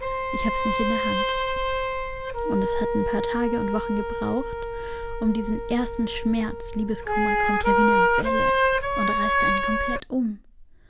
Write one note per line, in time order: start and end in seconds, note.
0.00 2.34 C5
2.34 7.04 A#4
7.06 7.64 G#4
7.64 8.22 A#4
8.23 8.81 C5
8.81 9.99 C#5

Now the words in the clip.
Ich habe es nicht in der Hand. Und es hat ein paar Tage und Wochen gebraucht, um diesen ersten Schmerz. Liebeskummer kommt ja wie eine Welle und reißt einen komplett um.